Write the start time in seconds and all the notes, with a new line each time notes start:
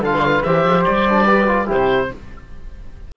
0.00 D3 F4 A4 F5
0.25 B4
0.43 E3 G4 C5 E5
0.64 F3
0.85 G3 D5
1.08 D4
1.24 G4 B4
1.47 F4
1.66 C3 E4 G4 C5